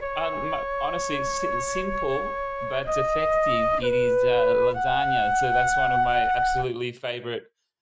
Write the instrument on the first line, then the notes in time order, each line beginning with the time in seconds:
flute
0.00 C#5
2.85 D#5
3.81 B4
4.73 F#5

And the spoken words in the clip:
um, honestly, simple but effective. It is uh, lasagna. So that's one of my absolutely favorite